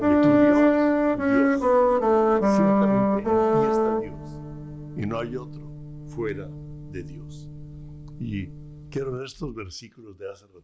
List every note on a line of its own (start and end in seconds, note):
0.00 1.17 D4
1.17 1.57 C#4
1.60 2.00 B3
2.00 2.40 A3
2.40 3.20 G3
3.24 4.00 A3
4.00 9.17 D3